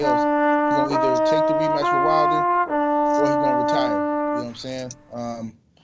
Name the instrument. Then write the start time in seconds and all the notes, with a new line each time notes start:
trombone
0.00 D4
0.92 D#4
1.81 F4
2.67 D4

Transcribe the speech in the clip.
else. He's gonna either take the rematch with Wilder or he's gonna retire. You know what I'm saying? Um,